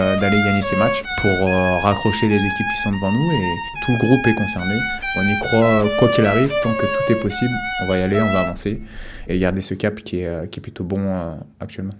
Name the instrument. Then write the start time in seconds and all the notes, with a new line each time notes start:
violin
0.00 D#5
0.20 F5
0.61 C#5
1.04 F#5
1.45 G#5
1.89 A#5
2.29 G#5
2.92 A#5
3.75 G#5
4.58 F#5
5.01 G5
5.43 F#5
5.61 E5
5.83 D5
6.24 E5
6.50 D5
6.64 C#5
7.29 F#5
8.13 E5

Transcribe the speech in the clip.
d'aller gagner ces matchs pour raccrocher les équipes qui sont devant nous. Et tout le groupe est concerné. On y croit, quoi qu'il arrive, tant que tout est possible, on va y aller, on va avancer et garder ce cap qui est, qui est plutôt bon actuellement.